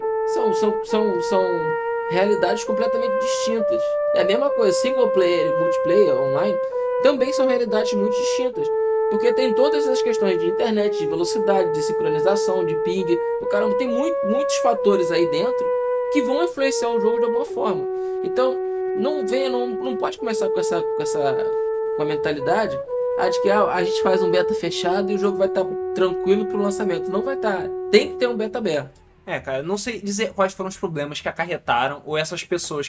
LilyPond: \new Staff \with { instrumentName = "horn" } { \time 4/4 \tempo 4 = 67 a'4 ais'2 c''4 | d''4 c''2~ c''8 b'8 | c''8 b'4 a'2~ a'8 | gis'8 a'2 ais'8 b'8 cis''8~ |
cis''8 b'2 ais'4 fis'8~ | fis'2~ fis'8 a'4.~ | a'4 b'16 cis''16 b'4 a'4 fis'8~ | fis'1 | }